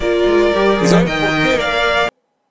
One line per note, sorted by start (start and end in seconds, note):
0.00 0.23 A#3
0.00 0.54 F4
0.00 1.05 A#4
0.00 1.05 D5
0.26 0.52 G#3
0.54 0.80 G3
0.54 0.76 G4
0.76 1.05 F3
0.76 1.02 G#4
1.05 1.54 D#3
1.05 2.09 A#4
1.05 1.58 D#5
1.05 1.58 G5
1.54 2.07 A#3
1.54 2.09 D5
1.60 2.09 F5